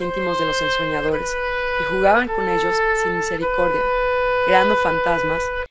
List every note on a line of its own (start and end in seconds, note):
0.00 1.12 C5
1.12 2.25 B4
2.27 3.40 A4
3.41 5.66 B4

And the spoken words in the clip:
íntimos de los ensoñadores y jugaban con ellos sin misericordia, creando fantasmas,